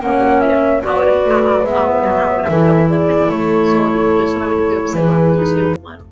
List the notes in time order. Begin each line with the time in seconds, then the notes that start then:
0.00 A#3 C#4 C#5 F#5
0.40 E5
0.81 B3 F#4 B4 D5
1.25 A3
1.64 G#3 B3 E5
2.03 F#3
2.48 E3 E4 A4
2.87 G#4 D5
3.29 A3 A4 C#5
4.93 E3 G#4 B4
5.34 D#4